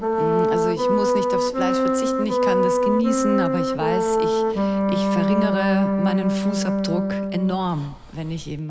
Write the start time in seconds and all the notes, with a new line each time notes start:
0.00 A3
0.76 B3
1.52 C4
2.27 B3
3.02 C4
3.78 A3
4.54 G3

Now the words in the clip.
Mm, also ich muss nicht aufs Fleisch verzichten, ich kann das genießen, aber ich weiß, ich, ich verringere meinen Fußabdruck enorm, wenn ich eben